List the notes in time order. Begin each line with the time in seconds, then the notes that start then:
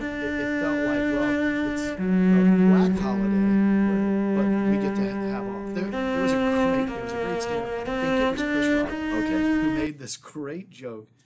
0.00 D4
1.98 F#3
2.99 G3
5.92 C4
6.87 A#3
7.86 C4
8.37 D4
8.89 D#4